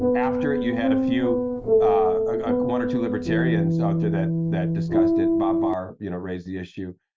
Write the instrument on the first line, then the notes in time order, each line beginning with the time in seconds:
tuba
0.00 B3
0.82 C4
1.21 B3
1.66 A3
2.45 B3
3.25 E3
4.91 E4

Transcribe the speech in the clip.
After it, you had a few, uh, a, a, one or two libertarians out there that that discussed it. Bob Barr, you know, raised the issue.